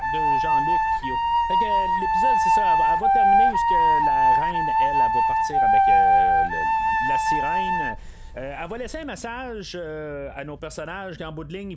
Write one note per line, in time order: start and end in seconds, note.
0.00 1.00 A5
1.01 2.00 A#5
2.00 3.00 A5
3.01 3.51 G5
3.52 4.02 A#5
4.02 4.39 A5
4.39 4.52 A#5
4.52 5.51 A5
5.51 6.48 G5
6.48 7.98 A5